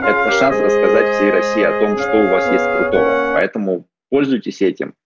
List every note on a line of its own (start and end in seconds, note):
0.00 0.49 C#4
0.00 0.27 F4
0.00 0.27 G#4
0.00 0.50 F5
0.27 0.50 G4
0.27 0.48 A#4
0.48 1.96 G#3
0.48 2.94 G#4
0.48 1.95 C5
0.48 1.96 D#5
1.96 2.44 C#4
1.96 3.41 C#5
1.96 2.91 F5
2.45 2.93 B3
2.91 3.41 A#3
2.91 3.41 C#4
2.91 3.40 F#5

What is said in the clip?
Это шанс рассказать всей России о том, что у вас есть крутого. Поэтому пользуйтесь этим.